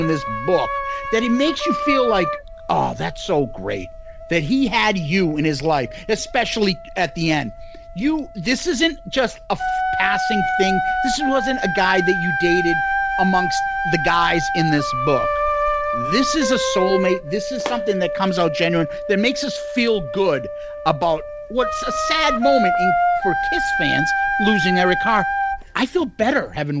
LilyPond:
\new Staff \with { instrumentName = "flute" } { \time 4/4 \tempo 4 = 75 cis''2 d''4 e''4~ | e''1~ | e''1 | fis''2 g''2~ |
g''2~ g''8 d''4.~ | d''8 c''4 d''2~ d''8~ | d''2. dis''4 | f''4 g''2. | }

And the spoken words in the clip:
in this book that it makes you feel like, oh, that's so great that he had you in his life, especially at the end. You, this isn't just a f- passing thing. This wasn't a guy that you dated amongst the guys in this book. This is a soulmate. This is something that comes out genuine that makes us feel good about what's a sad moment in for Kiss fans losing Eric Carr. I feel better having